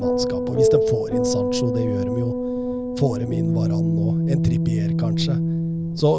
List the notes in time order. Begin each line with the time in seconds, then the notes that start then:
0.00 B3
0.55 A3
1.10 B3
3.28 E3